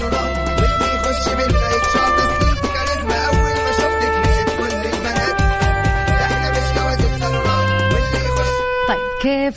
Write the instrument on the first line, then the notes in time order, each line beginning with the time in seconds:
oboe
0.00 E5
1.52 D5
2.55 C#5
3.05 A4
5.11 G4
7.21 C5
8.23 B4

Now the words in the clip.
واللي يخش طيب كيف